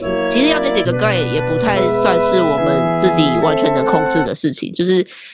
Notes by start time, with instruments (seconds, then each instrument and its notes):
0.00 tuba F#3, horn A#3, flute E4, clarinet C#5
0.44 clarinet D5
0.84 tuba B2, flute D4, clarinet B4
0.90 horn B3
1.72 tuba G#3, flute B4, clarinet E5
2.57 tuba E3, flute G#4
3.41 tuba A3, horn C4, flute A4
3.84 clarinet F#5